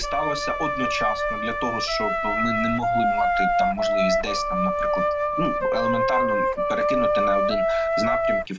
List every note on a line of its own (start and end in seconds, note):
0.02 1.86 D5
1.86 2.80 E5
2.80 3.74 F5
3.76 4.23 E5
4.25 5.60 D5
5.60 6.54 C5
6.55 7.49 D5
7.49 8.43 E5